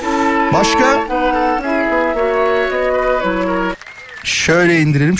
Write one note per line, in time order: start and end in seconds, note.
0.00 0.54 C#4
0.00 1.05 E4
0.00 0.52 A4
0.00 1.07 A5
0.52 1.07 A3
0.52 1.05 C#5
1.05 1.57 B3
1.05 1.59 D#4
1.05 1.33 B4
1.05 1.60 F#5
1.33 1.60 A4
1.57 1.84 C#4
1.57 2.16 G#4
1.63 2.16 E4
1.63 2.70 E5
1.88 2.13 B3
2.13 2.67 A#3
2.13 3.20 F#4
2.13 2.92 C#5
2.69 3.23 B3
2.69 3.20 D#5
2.92 3.46 B4
3.20 3.75 F#3
3.20 3.73 E4
3.20 3.73 C#5
3.46 3.73 A#4